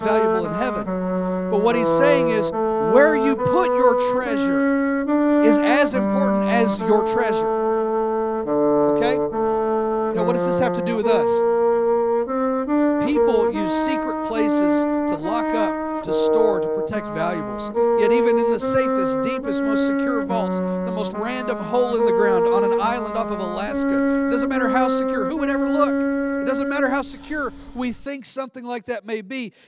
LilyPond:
\new Staff \with { instrumentName = "bassoon" } { \time 4/4 \tempo 4 = 71 a8 gis8 fis4 e4 a4 | b4 cis'4 d'4 g4 | a2 d4 a4 | f4 ais4. c'8 d'8 ais8 |
dis'4 d'4 dis'4 dis4 | gis4 ais4 c'4 cis'4 | fis4 gis4 ais4 gis4 | cis'4 c'4 cis'2 | }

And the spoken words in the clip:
valuable in heaven, but what he's saying is where you put your treasure is as important as your treasure. Okay? Now, what does this have to do with us? People use secret places to lock up, to store, to protect valuables. Yet, even in the safest, deepest, most secure vaults, the most random hole in the ground on an island off of Alaska, it doesn't matter how secure, who would ever look? It doesn't matter how secure we think something like that may be.